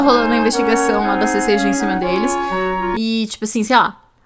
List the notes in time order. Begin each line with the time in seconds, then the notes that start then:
0.00 G#3 D#4 C5 G#5
0.51 A#3 C#4 C#5 F#5
0.99 C4 D#4 G#4
1.50 C#4 F5
1.76 D#4 F#5
2.00 C#3 F4 C#5 G#5
2.49 F#3 F#4 A#5
2.78 F4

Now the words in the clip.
rolando a investigação lá da CCG em cima deles. E, tipo assim, sei lá.